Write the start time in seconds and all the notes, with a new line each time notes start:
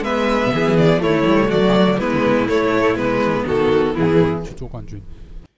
0.00 G#3 B3 B4 E5
0.54 E3 G#4
0.77 D5
0.98 A3 E4 C#5
1.26 G3
1.47 F#3 F#4 D5
1.98 G#3 B3 E4 B4
2.47 A3 C#5
2.95 G#3 B3 B4
3.45 D#3 F#4 A4
3.94 E3 E4 G#4